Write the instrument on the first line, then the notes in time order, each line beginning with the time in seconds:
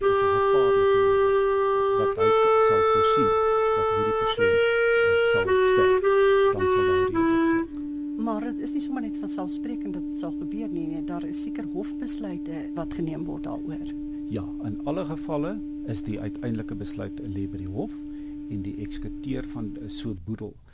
clarinet
0.00 G4
2.16 A4
4.37 A#4
5.45 F#4
6.00 G4
6.56 F#4
7.11 E4
7.65 D4